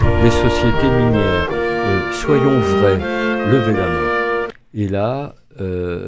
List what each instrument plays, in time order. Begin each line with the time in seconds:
0.00 double bass A#3, horn D4, clarinet F4, oboe A#4
0.73 double bass D#3, horn D#4, clarinet G4
1.12 clarinet A4, oboe C5
1.48 double bass A#3, horn F4, clarinet A#4, oboe D5
2.23 double bass A3, horn G4, oboe D#5
2.63 double bass G3
2.99 double bass A3, horn F4, clarinet C5, oboe F5
3.38 oboe D#5
3.73 double bass A#3, clarinet A#4, oboe D5